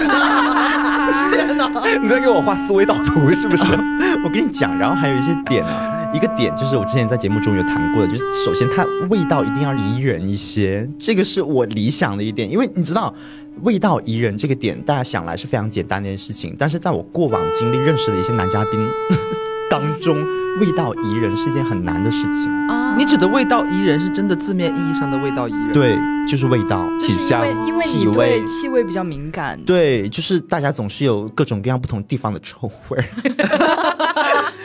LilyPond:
\new Staff \with { instrumentName = "clarinet" } { \time 4/4 \tempo 4 = 66 d'2 cis'4 d'4~ | d'4 cis'4 a2 | d'4 g'4 cis'4 d'4~ | d'1~ |
d'2. a'4~ | a'2 fis'4 e'4 | d'2. cis'4 | d'4 e'2. | }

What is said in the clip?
天哪！你在给我画思维导图是不是？我跟你讲，然后还有一些点呢。一个点就是我之前在节目中有谈过的，就是首先它味道一定要宜人一些，这个是我理想的一点。因为你知道，味道宜人这个点，大家想来是非常简单的一件事情，但是在我过往经历认识的一些男嘉宾。当中味道宜人是一件很难的事情啊！你指的味道宜人是真的字面意义上的味道宜人？对，就是味道，体香，因为你对气味比较敏感。对，就是大家总是有各种各样不同地方的臭味儿。